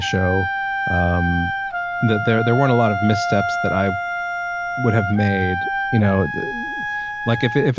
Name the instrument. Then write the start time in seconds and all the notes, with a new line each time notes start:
clarinet
0.00 G5
1.71 F5
5.15 G5
6.02 G#5